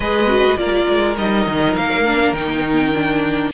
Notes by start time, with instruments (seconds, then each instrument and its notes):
0.00 cello G#3, viola G#4, violin B4 D#5
0.27 viola F#4
0.56 cello A#3, viola F4, violin A#4 D5
0.88 cello G#3
1.17 cello G3, viola D#4, violin D#5
1.46 cello D#3
1.75 cello A#3, violin F5
2.05 viola D4
2.32 cello D#3, viola D#4, violin G5
2.93 viola D4